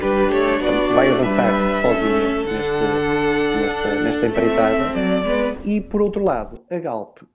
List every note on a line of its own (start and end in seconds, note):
0.00 0.29 G3
0.00 1.84 D4
0.00 0.61 G4
0.00 0.31 B4
0.29 0.60 A3
0.29 0.61 C#5
0.60 0.90 B3
0.60 1.22 F#4
0.60 1.22 D5
0.92 1.23 A3
1.22 1.84 G3
1.22 1.84 B4
1.22 2.45 E5
1.84 2.45 A3
1.84 2.46 C#4
1.84 5.24 A4
2.45 3.66 D3
2.45 4.32 D4
2.45 4.31 F#5
3.66 4.28 D4
4.28 4.90 A3
4.28 5.25 C4
4.28 4.94 E5
4.94 5.23 F#3
4.94 5.56 D5
5.23 5.54 G#3
5.23 5.56 B3
5.23 5.57 B4